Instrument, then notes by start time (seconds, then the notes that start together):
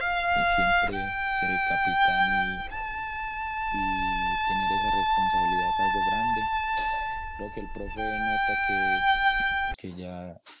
violin
0.00 F5
0.91 G5
2.70 A5
7.97 G5